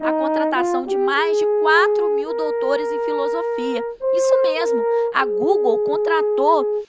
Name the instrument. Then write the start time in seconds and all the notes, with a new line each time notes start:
horn
0.00 D#4
0.55 F4
0.86 G4
1.13 G#4
2.26 A#4
4.00 C5
4.55 A#4
5.17 G#4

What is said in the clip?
a contratação de mais de 4 mil doutores em filosofia. Isso mesmo, a Google contratou